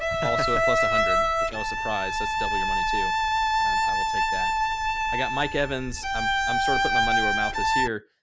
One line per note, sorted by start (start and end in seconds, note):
0.00 1.50 E5
1.53 6.03 A5
6.03 7.53 G5
7.54 7.88 A5